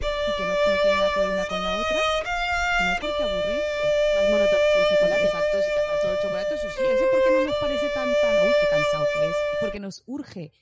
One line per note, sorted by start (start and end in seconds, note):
0.02 1.49 D5
1.49 2.24 D#5
2.25 3.00 F5
3.01 6.76 D5
6.76 7.47 C5
7.47 9.72 D5